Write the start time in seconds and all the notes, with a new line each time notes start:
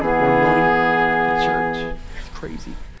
0.00 E3 B3 G#4